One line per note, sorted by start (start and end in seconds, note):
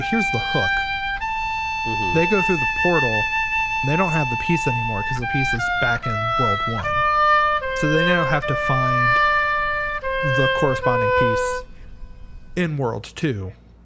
0.00 1.20 G5
1.20 5.20 A5
5.21 5.58 G5
5.58 5.98 F5
6.02 6.82 E5
6.83 7.61 D5
7.61 8.41 C5
8.41 10.01 D5
10.02 10.81 C5
10.81 11.61 B4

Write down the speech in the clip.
Here's the hook. Mm-hmm. They go through the portal. They don't have the piece anymore because the piece is back in World One. So they now have to find the corresponding piece in World Two,